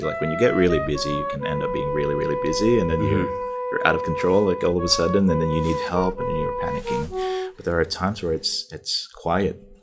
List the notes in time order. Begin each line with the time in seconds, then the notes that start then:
0.00 E5
0.66 D#5
0.91 C#5
1.38 B4
4.75 C#5
5.25 B4
5.91 A#4
6.15 B4
6.82 A#4
7.07 F#4